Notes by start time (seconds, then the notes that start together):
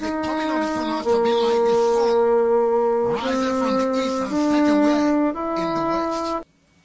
0.00 D#4
1.04 A#3
3.21 C4
4.29 D4
5.34 E4